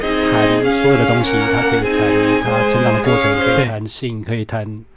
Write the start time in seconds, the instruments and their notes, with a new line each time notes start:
0.00 cello C4, viola D#4, violin G#4 D#5
0.62 cello C#4, viola C#4, violin F5
1.23 cello A#3, violin A#4 F#5
1.80 cello C4, viola D#4, violin G#4 G#5
2.41 cello G#3, viola G#4, violin C5
3.03 cello C#4, violin C#5 F5
3.36 violin C5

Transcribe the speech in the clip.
谈所有的东西。她可以谈她成长的过程，可以谈性，可以谈。